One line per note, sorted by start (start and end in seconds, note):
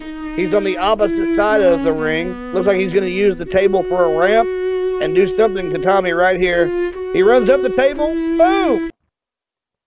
0.00 0.96 D#4
1.01 1.48 E4
1.48 1.97 C#4
1.97 3.46 B3
3.46 6.43 F#4
6.43 6.92 F4
6.93 7.92 F#4
7.95 8.90 E4